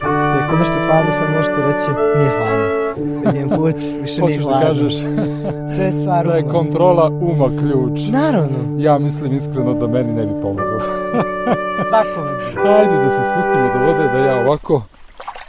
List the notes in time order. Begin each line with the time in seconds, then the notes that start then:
0.00 D3 F#4 A4 D5
0.47 E3 E4
0.98 F#3 D4
1.96 A3 E5
2.47 C#4
2.93 D3 D4 F#5
9.56 D4
10.55 F#3 D5
12.54 G3 G4 B4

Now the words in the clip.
I ako nešto hladno, samo možete reći nije hladno. Vidim put, više nije hladno. Hoćeš da kažeš sve je stvar da je kontrola uma ključ. Naravno. Ja mislim iskreno da meni ne bi pomoglo. Svakome bi. Hajde da se spustimo do vode, da ja ovako...